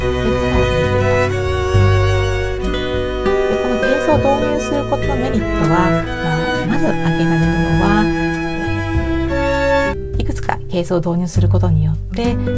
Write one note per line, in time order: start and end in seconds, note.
0.00 0.65 B2
0.00 5.35 F#4
0.00 1.30 B4
0.00 0.97 D#5
0.65 1.30 B3
1.00 1.29 E5
1.29 2.57 A#3
1.29 2.59 C#5
1.29 2.59 F#5
2.57 5.02 B3
2.57 9.27 B4
2.57 5.38 D#5
5.06 5.38 A3
5.35 5.71 G#3
5.35 6.33 E4
5.35 6.05 E5
5.71 6.03 E3
6.03 6.67 B3
6.03 6.67 F#5
6.37 6.69 D#4
6.67 8.63 E3
6.67 9.93 E4
6.67 9.28 G#5
8.66 9.28 E4
9.28 9.93 C#4
9.28 9.93 C#5
9.28 9.93 A5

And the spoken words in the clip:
そういったのを入れています。でこのケースを導入することのメリットは、まあ、まず挙げられるのは、えー、いくつかケースを導入することによって、